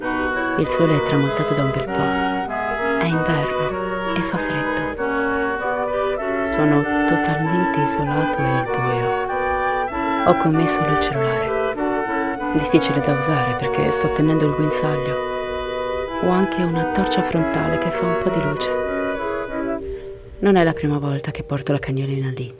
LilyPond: <<
  \new Staff \with { instrumentName = "flute" } { \time 4/4 \tempo 4 = 97 b'8 cis''8 dis''4 e''4 fis''4 | e''4 dis''4 cis''4 b'4 | cis''4 d''4 e''4 fis''4 | a''4 g''4 fis''4 g''4 |
a''8 g''8 fis''4 e''4 fis''4~ | fis''2. dis''4~ | dis''2 gis''4 fis''4 | e''2 dis''4 cis''8 dis''16 e''16 | }
  \new Staff \with { instrumentName = "oboe" } { \time 4/4 fis'4 b'2 ais'4 | gis'4 fis'8 b'8 ais'4 gis'4 | fis'4. b'8 a'2~ | a'4 b'8 cis''8 d''8 cis''8 d''4 |
e''4 d''4 cis''8 b'8 a'4 | b'8 cis''8 d''4 cis''4 b'4~ | b'2.~ b'8 a'8 | gis'4 cis''8 ais'8 b'2 | }
  \new Staff \with { instrumentName = "clarinet" } { \time 4/4 dis'8 e'8 fis'4 gis'4 cis'4 | b8 cis'8 dis'16 e'16 fis'4 e'8 dis'4 | cis'4 b8 g'8 fis'8 e'8 d'4 | e'4 d'8 e'8 fis'2 |
e'4 fis'8 g'8 a'8 g'8 fis'8 e'8 | d'8 cis'8 b4 fis'2~ | fis'2 e'4 dis'4 | e'4 fis'2 gis'8 e'8 | }
  \new Staff \with { instrumentName = "bassoon" } { \time 4/4 b,4 b8 ais8 gis4 fis4 | gis8 ais8 b4 fis4 gis4 | ais4 b4 cis'4 d'4 | cis'4 b4 ais4 b4 |
cis'4 d'4 a4 d'8 cis'8 | b2 ais4 b4~ | b2 e'4 b4 | cis'8 b8 ais8 fis8 b8 cis'8 e'8 cis'8 | }
>>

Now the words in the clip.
Il sole è tramontato da un bel po'. È inverno e fa freddo. Sono totalmente isolato e al buio. Ho con me solo il cellulare. Difficile da usare perché sto tenendo il guinzaglio. Ho anche una torcia frontale che fa un po' di luce. Non è la prima volta che porto la cagnolina lì.